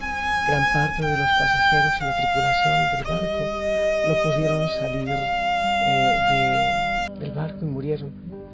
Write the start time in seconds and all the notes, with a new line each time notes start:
0.00 G#5
1.01 G5
2.00 F5
3.04 D#5
5.05 F5